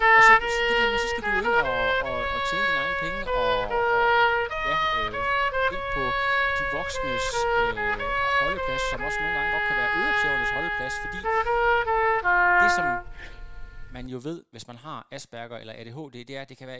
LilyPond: \new Staff \with { instrumentName = "oboe" } { \time 4/4 \tempo 4 = 147 a'4 ais'2 gis'8 ais'8 | c''4 cis''2. | b'4 ais'2 dis''4~ | dis''8 cis''4 c''8 cis''2~ |
cis''4 c''4 ais'4 gis'8 cis''8~ | cis''4 c''4 gis'2~ | gis'2.~ gis'8 a'8 | ais'4 a'4 f'2 | }